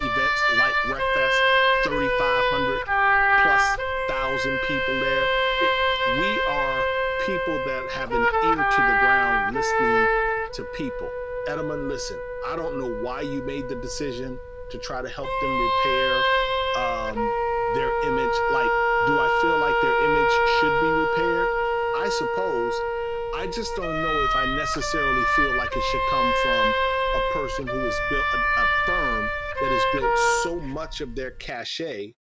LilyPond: \new Staff \with { instrumentName = "oboe" } { \time 4/4 \tempo 4 = 63 d''4 c''4 b'4 g'4 | c''1~ | c''8 ais'16 a'16 g'4 a'4 b'4~ | b'1 |
c''2 ais'2~ | ais'1~ | ais'4 dis''4 d''4 c''4~ | c''4 d''2 c''8 ais'8 | }